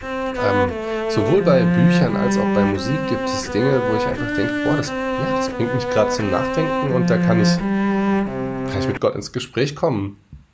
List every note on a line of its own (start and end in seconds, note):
0.01 0.35 C4
0.35 0.69 B3
0.69 1.38 A3
1.39 2.08 F3
2.08 2.75 G3
2.75 3.44 C4
3.45 4.14 B3
4.16 4.85 D4
4.86 5.50 C4
5.50 6.19 B3
6.21 6.89 C4
6.89 7.58 F3
7.60 8.25 G3
8.25 8.94 C3